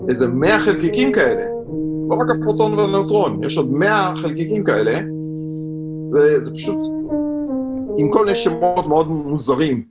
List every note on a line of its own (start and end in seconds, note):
0.00 0.20 F#3
0.20 0.41 F3
0.43 0.84 D#3
0.85 1.23 G#3
1.23 1.65 A#3
1.68 6.63 D#3
6.63 7.04 D#4
7.08 7.47 D4
7.47 7.86 C4
7.86 8.27 G#3
8.27 8.68 A#3